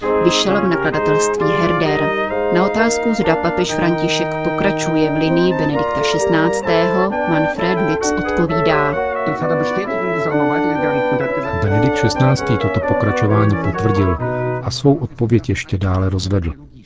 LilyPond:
<<
  \new Staff \with { instrumentName = "trumpet" } { \time 4/4 \tempo 4 = 131 gis'4. ais'8 c''4 d''4 | dis''4 f''2. | g''1 | a''8 ais''2 a''4 g''8~ |
g''8 a''8 g''8 fis''4 e''4 fis''8 | e''8 d''4 e''4 fis''4 g''8~ | g''8 e''8 a''8 fis''4 g''8 fis''8 e''8 | d''4 cis''8 d''16 e''16 cis''4 b'4 | }
  \new Staff \with { instrumentName = "horn" } { \time 4/4 dis'4 f'8 g'8 gis'2 | ais'4 c''4 ais'2~ | ais'2.~ ais'8 c''8~ | c''8 d''2 c''4 d''8~ |
d''8 a'4. b'8 cis''4.~ | cis''8 b'4 a'2 b'8~ | b'4 a'4. d''8 b'8 cis''8~ | cis''8 b'4 ais'16 gis'16 ais'4 fis'4 | }
  \new Staff \with { instrumentName = "trombone" } { \time 4/4 c'4 cis'4 dis'4 f'4 | dis'2. d'4 | dis'1~ | dis'8 f'4 ais4 e'4 d'8~ |
d'8 e'4 fis'8 gis'8 a'8 g'8 fis'8~ | fis'4. e'4 d'4.~ | d'8 e'4 d'4. cis'4 | d'8 fis'8 g'8 cis'8 fis'8 e'8 dis'4 | }
  \new Staff \with { instrumentName = "tuba" } { \time 4/4 gis4 cis4 gis4 g8 f8 | g4 gis4 ais2 | dis2~ dis8 dis'8 d'8 c'8~ | c'8 ais8 a8 g4 a4 b8~ |
b8 cis'4 d'4 a4 ais8~ | ais8 b4 cis'4 d'4 b8~ | b8 cis'4 d'8 cis'8 b8 gis8 ais8 | b4 e4 fis4 b,4 | }
>>